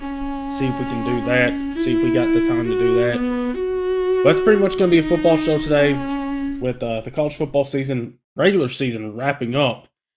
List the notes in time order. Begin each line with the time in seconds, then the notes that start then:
0.00 C#4
1.75 E4
2.64 F#4
3.11 B3
3.54 F#4
4.86 D#4
5.76 C#4